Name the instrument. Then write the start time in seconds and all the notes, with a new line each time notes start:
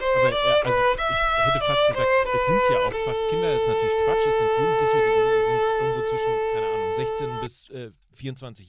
violin
0.00 C5
0.31 D5
0.64 B4
0.97 E5
1.60 D5
1.94 C5
2.25 B4
2.92 A4